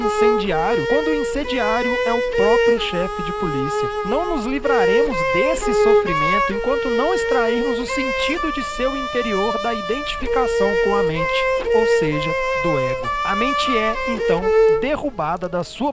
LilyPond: \new Staff \with { instrumentName = "viola" } { \time 4/4 \tempo 4 = 129 gis'4 ais'2 b'4~ | b'4 ais'4 gis'2~ | gis'2 ais'4 c''4 | gis'4 cis''4 ais'2~ |
ais'4 c''4 d''2~ | d''2 ais'2 | c''4 ais'4 c''2 | d''2 c''8 ais'8 a'4 | }